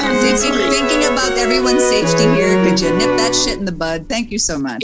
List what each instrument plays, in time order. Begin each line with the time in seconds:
0.00 cello G#3, viola G#4, violin C5 F#5
0.39 cello C#4, violin C#5 E5
0.79 cello B3
1.21 cello A#3, viola F#4, violin F#5
1.42 violin E5
1.61 cello B3, violin B4 D#5
2.01 cello E3, viola G#4, violin C#5
2.38 cello F#3, viola F#4, violin A#4
2.60 viola E4
2.79 cello B2, viola D4, violin F#4 B4